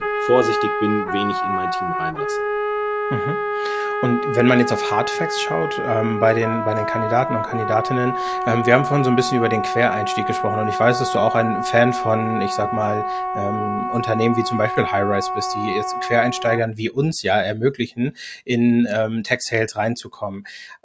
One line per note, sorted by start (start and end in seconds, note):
0.00 1.07 G#4
1.07 2.14 F#4
2.15 6.41 G#4
6.41 7.48 E4
7.50 16.61 F#4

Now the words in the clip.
vorsichtig bin, wen ich in mein Team reinlasse. Mhm. Und wenn man jetzt auf Hardfacts schaut, ähm, bei, den, bei den Kandidaten und Kandidatinnen, ähm, wir haben vorhin so ein bisschen über den Quereinstieg gesprochen und ich weiß, dass du auch ein Fan von, ich sag mal, ähm, Unternehmen wie zum Beispiel Highrise bist, die jetzt Quereinsteigern wie uns ja ermöglichen, in ähm, Tech-Sales reinzukommen.